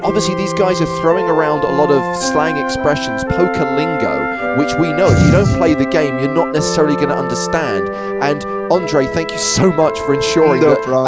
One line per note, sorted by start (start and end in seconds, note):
0.00 1.09 E3
0.00 1.11 G4
0.00 4.37 C5
0.00 1.09 C6
1.09 1.64 A3
1.09 2.74 F4
1.09 2.18 A5
1.65 2.19 F3
2.20 4.39 C4
2.20 3.28 G5
2.76 3.26 E4
3.26 4.35 A4
3.26 5.44 F5
4.36 5.48 B3
4.36 6.54 G4
4.36 5.47 D5
5.44 6.57 C4
5.44 7.65 C5
5.44 6.53 E5
6.55 7.65 F3
6.55 7.63 A4
6.55 8.73 D5
7.63 8.74 G3
7.63 8.72 G4
7.63 9.82 B4
8.72 9.83 G#3
8.72 10.91 E4
8.72 9.81 E5
9.81 10.91 A3
9.81 10.91 A4
9.81 10.90 C5